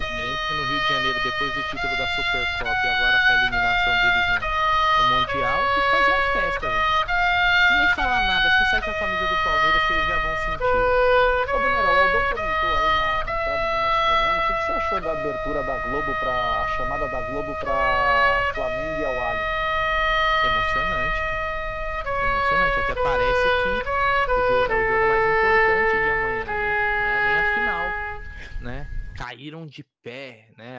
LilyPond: \new Staff \with { instrumentName = "oboe" } { \time 4/4 \tempo 4 = 68 dis''2 f''4 fis''4 | f''4 dis''4 cis''4. dis''8 | f''4 fis''4 dis''2 | b'4 cis''4 dis''4 e''4~ |
e''4 dis''2. | cis''4 dis''2.~ | dis''4 cis''4 b'4 cis''8 b'8 | a'2 gis'2 | }